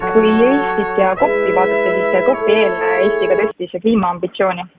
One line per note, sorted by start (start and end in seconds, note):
0.00 1.17 F#3
0.00 1.18 F#4
0.00 1.16 A4
0.00 1.15 C#5
1.15 2.35 G#3
1.15 3.51 E4
1.15 2.35 B4
1.15 2.33 E5
2.33 3.51 A3
2.33 2.94 A4
2.33 3.50 C#5
2.94 3.51 G#4